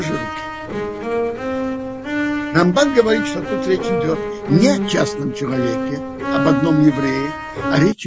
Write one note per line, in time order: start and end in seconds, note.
0.00 0.69 D#4
0.71 1.02 G#3
1.02 1.36 A#3
1.36 2.04 C4
2.04 2.73 D4
2.74 3.08 D#4
3.08 3.42 D4
3.43 3.78 C4
3.81 4.12 A#3
4.12 4.47 G#3
4.49 4.82 G3
4.82 5.50 G#3
5.50 6.19 C4
6.21 6.88 C#4
6.88 7.57 D#4
7.60 7.92 C#4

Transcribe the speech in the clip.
же руки. Рамбан говорит, что тут речь идет не о частном человеке, об одном еврее, а речь